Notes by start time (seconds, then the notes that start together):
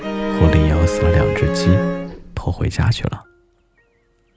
0.00 G3 D#4 A#4 D#5
0.71 G#3 G#4 C5
1.39 F3 C#4 C#5